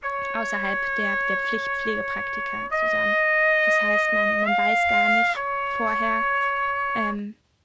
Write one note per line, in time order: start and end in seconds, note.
0.02 2.70 C#5
2.70 4.45 D#5
4.45 5.35 F5
5.35 7.14 C#5